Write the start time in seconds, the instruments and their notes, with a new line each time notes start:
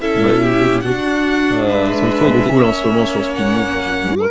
0.00 cello C#4, viola E4, violin A4 E5
0.42 violin G4
0.80 cello D4, viola D4, violin F#4 F#5
1.68 cello G#3, violin B4 E5
2.49 cello A#3, viola C#4, violin C#5
3.34 violin F#5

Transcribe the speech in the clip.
euh, au niveau du dribble. Euh, Ça comme ressort quoi, il était- beaucoup là en ce moment sur le spin move. J'ai vu Ouais.